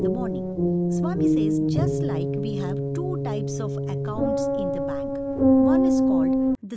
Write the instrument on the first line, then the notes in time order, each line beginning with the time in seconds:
tuba
0.00 F#3
0.56 F3
1.15 D#3
1.75 C#3
4.17 C#4
5.38 C4